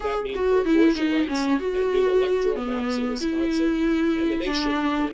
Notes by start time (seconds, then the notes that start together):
0.00 G#4
0.34 F#4
0.65 E4
0.95 D#4
1.28 C#4
1.59 F#4
2.55 B3
3.20 E4
4.45 D4